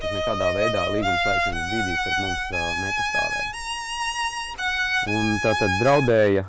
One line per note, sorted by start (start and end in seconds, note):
0.00 1.02 D#5
1.02 1.52 F5
1.52 2.52 F#5
2.52 3.53 G#5
3.53 4.54 A#5
4.58 5.07 F#5
5.07 6.08 G#5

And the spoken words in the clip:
kas nekādā veidā līguma slēgšanas brīdī starp mums nepastāvēja. Un tā tad draudēja